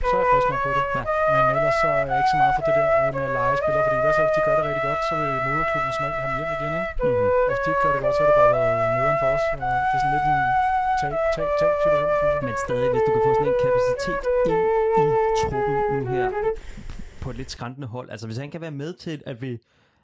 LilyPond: \new Staff \with { instrumentName = "flute" } { \time 4/4 \tempo 4 = 116 b'4 cis''4 dis''4 e''4 | fis''4 e''4 cis''4 dis''4~ | dis''4 e''2.~ | e''4. b'4 cis''4 d''8~ |
d''8 e''2 fis''4.~ | fis''4. e''8 d''2 | cis''8 b'8 a'4 b'4 cis''8 b'8 | a'2 gis'4 fis'8 gis'16 a'16 | }